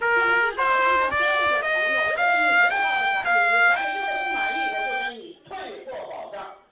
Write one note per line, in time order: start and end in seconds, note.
0.00 0.54 A#4
0.57 1.11 C5
1.11 1.62 D5
1.62 2.16 D#5
2.16 2.70 F5
2.70 3.24 G5
3.25 3.76 F5
3.76 5.11 G5